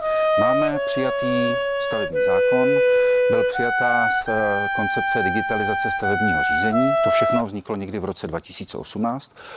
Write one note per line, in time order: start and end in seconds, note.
0.00 0.71 D#5
0.72 2.12 C#5
2.12 3.53 B4
3.53 4.23 F#5
4.24 6.01 G5
6.01 6.71 F#5
6.71 7.41 E5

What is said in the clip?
Máme přijatý stavební zákon, byl přijatá z eh, koncepce digitalizace stavebního řízení. To všechno vzniklo někdy v roce 2018.